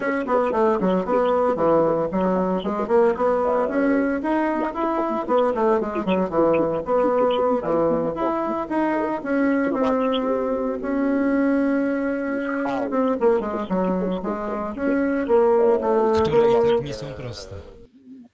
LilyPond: \new Staff \with { instrumentName = "bassoon" } { \time 4/4 \tempo 4 = 114 cis'8 b8 a8 fis8 b4 e4 | fis4 gis8 ais8 b4 cis'4 | dis'4 e'4 b8 a8 gis8 fis8 | e4 b4. e4 e'8~ |
e'8 dis'4 cis'4 c'4.~ | c'8 cis'2.~ cis'8~ | cis'8 c'8 ais8 gis8 fis4 gis4 | cis'4 ais4 a4 ais4 | }